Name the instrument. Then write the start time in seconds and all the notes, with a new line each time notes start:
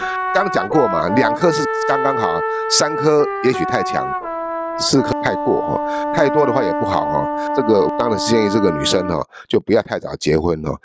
trombone
0.00 F#4
0.73 E4
1.07 D4
1.40 A4
3.18 G4
3.52 F#4
4.22 E4
4.93 D4